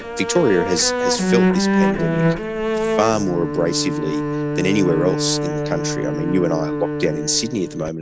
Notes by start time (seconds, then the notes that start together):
0.00 A#3
0.80 B3
1.18 F#3
1.54 G3
1.97 E3
2.37 A3
3.13 D3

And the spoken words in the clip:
Victoria has has felt this pandemic far more abrasively than anywhere else in the country. I mean, you and I are locked down in Sydney at the moment.